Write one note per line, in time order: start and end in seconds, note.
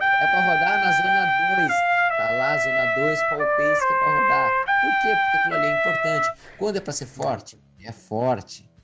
0.00 1.69 G5
1.69 2.10 F5
2.10 3.36 E5
3.39 3.80 D5
3.80 4.64 C5
4.66 5.50 G5
5.50 6.35 E5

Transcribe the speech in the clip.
é para rodar na zona 2. Tá lá, zona 2, qual o pace que é para rodar. Por quê? Porque aquilo ali é importante. Quando é para ser forte, é forte.